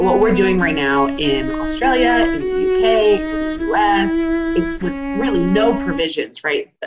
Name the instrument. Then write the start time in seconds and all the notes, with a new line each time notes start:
viola
0.00 B3
0.59 C#4
1.22 D#4
1.81 E4
2.39 F#4
3.02 D#4
3.58 E4
4.81 C#4